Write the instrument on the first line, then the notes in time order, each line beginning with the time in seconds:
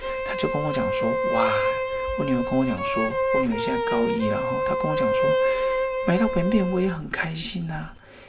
violin
0.00 C5
2.77 C#5
3.11 C5
3.50 A#4
4.19 C5